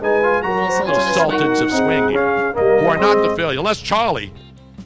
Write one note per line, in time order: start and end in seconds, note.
0.00 0.43 G#3
0.00 0.23 D#4
0.00 0.44 B4
0.00 0.42 G#5
0.23 0.42 F4
0.42 0.86 F#3
0.42 0.85 F#4
0.42 0.65 A#4
0.42 0.85 A#5
0.65 0.86 C5
0.85 1.28 C#4
0.85 1.28 F4
0.85 1.06 C#5
0.85 1.27 G#5
1.06 1.28 B4
1.28 1.70 D#4
1.28 1.70 F#4
1.28 1.72 A#4
1.28 2.13 F#5
1.70 2.11 C4
1.70 2.12 D#4
1.70 2.55 G#4
2.11 2.53 C#4
2.11 2.52 C#4
2.11 2.55 F5
2.52 2.95 A#3
2.52 2.97 A#4
2.52 3.41 D#5
2.59 2.98 G3
2.97 3.40 G#3
2.97 3.39 C4
2.97 3.41 G#4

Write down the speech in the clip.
A little sultan little of swing. sultans of swing here, who are not the Phillies, unless Charlie.